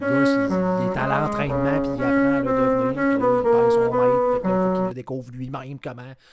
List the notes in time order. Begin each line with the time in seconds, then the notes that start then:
0.00 C#4
0.49 F#3
0.95 G#3
1.48 C#3
1.97 C#4
2.45 C4
2.95 C#4
3.19 B3
3.43 A#3
3.90 B3
4.43 F#3